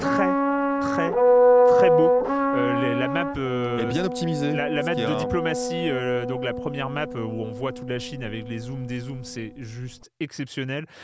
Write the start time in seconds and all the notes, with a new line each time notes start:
0.00 C#4
1.13 B3
2.25 C#4
3.36 B3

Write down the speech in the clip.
très très très beau. Euh, les- la map euh, Et bien optimisé. La, map est de diplomatie, euh, donc la première map où on voit toute la Chine avec les zooms, des zooms, c'est juste exceptionnel.